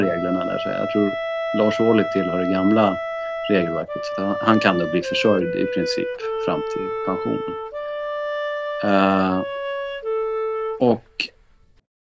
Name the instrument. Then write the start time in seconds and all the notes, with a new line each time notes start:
clarinet
0.00 E5
3.87 D5
5.01 C5
5.40 B4
6.19 A4
7.71 D5
9.26 C#5
10.02 A4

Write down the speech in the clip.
reglerna där så jag tror Lars Ohly tillhör det gamla regelverket. Så han, han, kan då bli försörjd i princip fram till pensionen. Uh, och,